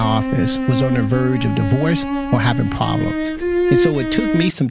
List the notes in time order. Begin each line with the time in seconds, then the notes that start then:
0.00 C4
1.11 C#4
2.81 D#4
3.39 F4
3.94 D#4